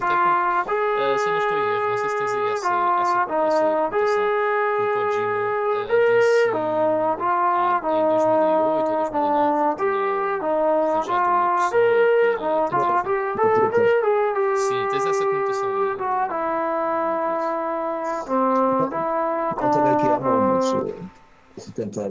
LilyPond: \new Staff \with { instrumentName = "trombone" } { \time 4/4 \tempo 4 = 92 f'4 gis'2. | f'4 dis'4 gis'2~ | gis'4 ais'4 dis'4 f'4 | dis'2 d'4 g'4 |
dis'4 f'4 ais'4 dis'8 f'8 | g'8 a'8 ais'8 gis'8 g'2~ | g'8 fis'8 e'2. | c'4 e'4 d'4 c'4 | }